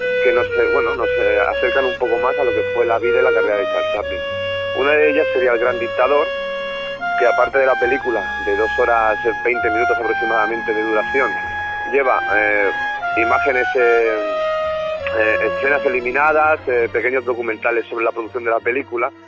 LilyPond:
\new Staff \with { instrumentName = "clarinet" } { \time 4/4 \tempo 4 = 120 b'4 ais'4 b'4 cis''4 | b'2 ais'4 dis''4 | cis''2 c''4 cis''4~ | cis''2 f''4 g''4 |
gis''2. f''4 | g''4 gis''2. | g''4 gis''4 f''4 fis''8 f''8 | dis''2 cis''2 | }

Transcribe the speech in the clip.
que nos, bueno, nos acercan un poco más a lo que fue la vida y la carrera de Charles Chaplin. Una de ellas sería El Gran Dictador, que aparte de la película, de dos horas veinte minutos aproximadamente de duración, lleva eh, imágenes eh, escenas eliminadas, eh, pequeños documentales sobre la producción de la película